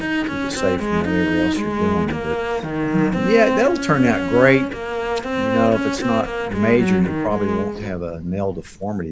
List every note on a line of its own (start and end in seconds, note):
0.00 0.26 D#4
0.27 0.53 C#4
0.55 0.79 C4
0.79 1.04 G#3
1.04 1.56 D#4
1.56 2.08 G#3
2.11 2.63 A#3
2.63 3.12 D#3
3.12 3.65 C4
3.66 4.70 C#4
4.72 5.23 A#3
5.23 5.72 C4
5.72 5.98 C#4
6.00 6.24 C4
6.24 6.50 A#3
6.53 6.79 G#3
6.79 7.05 F#3
7.06 7.30 D#3
7.30 7.82 G#3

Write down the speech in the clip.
keep it safe from whatever else you're doing. But um, yeah, that'll turn out great. You know, if it's not major, you probably won't have a nail deformity.